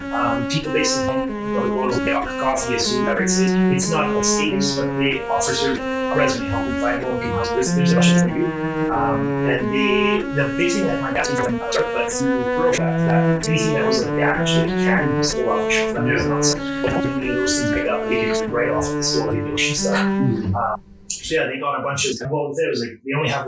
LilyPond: \new Staff \with { instrumentName = "cello" } { \time 4/4 \tempo 4 = 94 cis'4 c'4 gis4 cis'8 c'8 | ais8 gis8 fis4 gis4 cis4 | ais4 c'4 cis'4 ais4 | f4 dis4 cis4 gis4 |
cis'4. b8 ais4 b4 | e4 a4 d8 e8 fis8 d8 | a4 d4 cis'4 d'4 | a4 d2 g4 | }